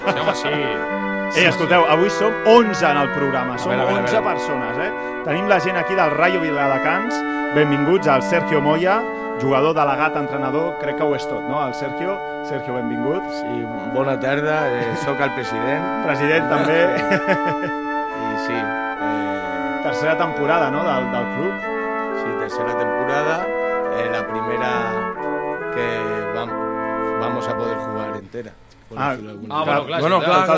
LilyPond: <<
  \new Staff \with { instrumentName = "trumpet" } { \time 4/4 \tempo 4 = 68 b'2 cis''2 | b'2 d''4 e''4 | fis''4 e''2 fis''4~ | fis''1~ |
fis''8 g''2 fis''4 a''8~ | a''4 g''8 fis''2 e''8~ | e''4. d''4 e''8 d''8 cis''8~ | cis''8 b'4. a'2 | }
  \new Staff \with { instrumentName = "trumpet" } { \time 4/4 fis'4 b'2 ais'4 | fis'2 b'4. a'8~ | a'4 b'4 a'2~ | a'1~ |
a'8 b'4 a'2~ a'8~ | a'2~ a'8 b'4.~ | b'8 a'8 g'8 fis'4 e'4. | a'8 fis'8 gis'4 e'2 | }
  \new Staff \with { instrumentName = "trombone" } { \time 4/4 d'2 g'4 fis'8 e'8 | d'2 fis'4 e'4 | d'8 cis'8 d'4 cis'4 d'4~ | d'1~ |
d'4. e'4 d'4.~ | d'8 e'4 d'2~ d'8~ | d'8 cis'4 d'4 b4 a8~ | a8 d'8 e'4 c'2 | }
  \new Staff \with { instrumentName = "bassoon" } { \time 4/4 b8 a8 g8 fis8 e4 fis4 | b,2 b4 cis'4 | d'4 g4 a4 d4~ | d2~ d8 d'4 cis'8~ |
cis'8 b4 cis'4 d'4.~ | d'8 cis'4 d'8 cis'8 b8 a8 g8~ | g8 a4 b4 gis4 a8 | fis8 d8 e4 a,2 | }
>>